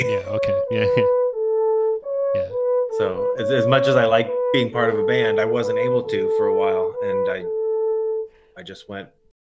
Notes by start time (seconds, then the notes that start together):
0.00 B4
0.23 C#5
0.66 B4
1.33 A4
2.02 C#5
2.49 B4
2.89 A4
3.14 B4
3.36 C#5
4.25 B4
4.72 A4
5.60 B4
6.03 A4
6.93 B4
7.40 A4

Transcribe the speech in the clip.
yeah okay. Yeah yeah. Yeah. So as, as much as I like being part of a band, I wasn't able to for a while, and I I just went